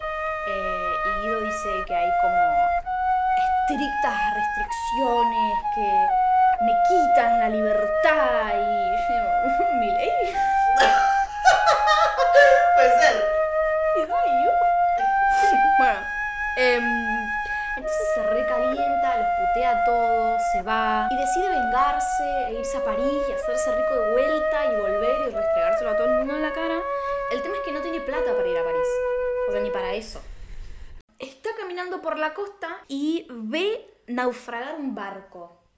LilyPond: \new Staff \with { instrumentName = "flute" } { \time 4/4 \tempo 4 = 64 dis''2 f''4 fis''4 | gis''4 ais''4 gis''8 fis''8 f''4 | dis''4 f''2 g''4 | gis''4 f''4 dis''4 f''4 |
g''4 gis''2 dis''4 | f''2 fis''2 | cis''4 dis''2 e''8 dis''8 | cis''2 b'2 | }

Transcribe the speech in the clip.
Eh, y Guido dice que hay como estrictas restricciones que me quitan la libertad y yo digo, mi ley, Puede ser. y da yo. bueno, em, entonces se recalienta, los putea a todos, se va y decide vengarse e irse a París y hacerse rico de vuelta y volver y restregárselo a todo el mundo en la cara. El tema es que no tiene plata para ir a París, o sea, ni para eso. Está caminando por la costa y ve naufragar un barco